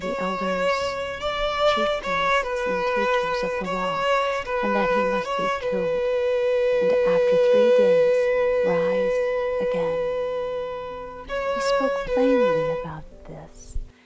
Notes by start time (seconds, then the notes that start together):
0.00 C#5
1.20 D5
2.03 C#5
2.43 B4
3.64 C#5
4.45 B4
5.25 C#5
5.61 B4
11.28 C#5
12.07 B4